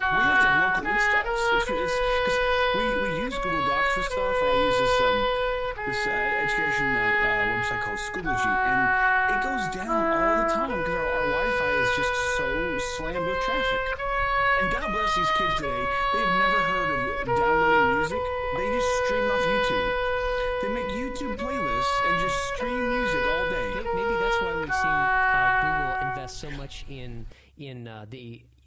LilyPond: \new Staff \with { instrumentName = "oboe" } { \time 4/4 \tempo 4 = 73 fis'4 gis'8 ais'8 b'2 | cis''4 b'2 gis'4~ | gis'2 fis'2 | e'4 b'2. |
c''4 cis''4 dis''4 cis''4~ | cis''4 ais'4 b'2~ | b'2 cis''4. b'8~ | b'4 ais'4 fis'2 | }